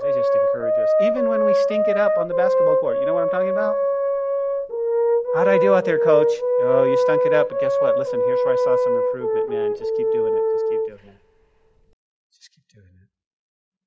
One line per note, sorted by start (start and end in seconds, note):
0.00 0.57 C#5
0.59 1.16 D#5
1.16 1.69 C#5
1.69 2.25 D#5
2.29 2.84 C5
2.84 4.68 C#5
4.69 5.24 A#4
5.24 5.80 B4
5.81 6.38 A#4
6.38 7.49 B4
7.49 8.04 C#5
8.04 9.17 B4
9.20 9.48 A4
9.48 9.76 G#4
9.80 10.93 A4